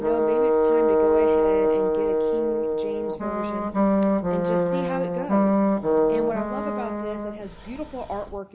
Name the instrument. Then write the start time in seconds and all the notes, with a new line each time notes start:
bassoon
0.00 D#3
3.19 G#3
3.73 G3
4.22 F3
5.27 G3
5.81 D#3
6.33 G#3